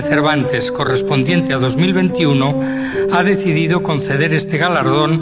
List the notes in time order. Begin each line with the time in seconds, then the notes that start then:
0.01 D4
0.41 B3
0.85 G3
1.26 C4
2.09 B3
2.49 C4
2.93 G3
4.80 E4